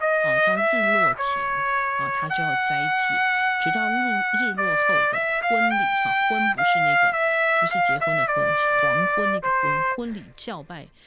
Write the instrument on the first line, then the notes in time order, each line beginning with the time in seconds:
trumpet
0.00 D#5
0.56 E5
1.17 C#5
2.29 F#5
4.57 D5
5.12 E5
5.42 F5
5.70 G5
6.57 F5
7.12 E5
7.70 F5
8.00 E5
8.27 D5
9.43 C5